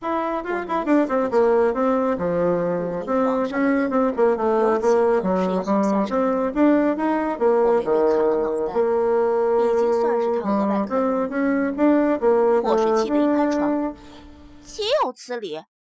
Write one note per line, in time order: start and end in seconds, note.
0.02 0.43 E4
0.43 0.65 F4
0.67 0.85 E4
0.85 1.07 D4
1.08 1.30 C4
1.30 1.74 A#3
1.74 2.17 C4
2.18 3.05 F3
3.06 3.49 C4
3.50 3.90 C#4
3.90 4.11 C4
4.16 4.37 A#3
4.37 4.80 A3
4.81 5.22 A#3
5.22 5.65 F#3
5.65 6.08 G3
6.09 6.52 C4
6.54 6.97 D4
6.97 7.39 D#4
7.39 7.82 A#3
7.84 8.71 D#3
8.73 10.43 A#3
10.43 10.86 G3
10.89 11.29 C4
11.29 11.72 C#4
11.76 12.20 D4
12.20 12.63 A#3
12.63 13.06 A3
13.06 13.93 D4